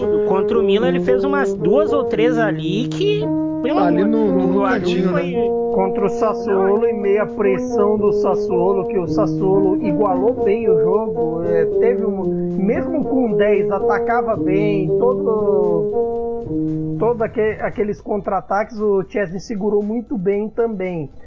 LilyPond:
\new Staff \with { instrumentName = "tuba" } { \time 4/4 \tempo 4 = 113 gis4 g8 f8 g4 gis8 ais8 | dis2 dis'4 d'4 | c'4 f4 ais2~ | ais2 b8 ais8 gis4 |
ais4 dis4 dis'8 d'8 c'8 ais8 | a4 ais8 gis8 g4 f4 | c'8 ais8 gis4 ais4 dis4 | g4 gis4 ais4 dis4 | }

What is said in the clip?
Tudo. Contra o Milan ele fez umas duas ou três ali que. Pelo ali no, no, no cantinho, foi... né? Contra o Sassuolo e meia pressão do Sassuolo, que o Sassuolo igualou bem o jogo. É, teve um. Mesmo com 10, atacava bem, todo todos aqueles contra-ataques o Chesney segurou muito bem também